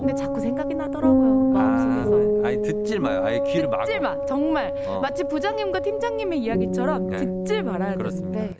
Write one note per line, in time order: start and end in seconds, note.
0.00 1.00 C#4
1.01 2.01 C4
2.02 3.00 G#3
3.00 6.50 C#4
6.52 8.52 F#3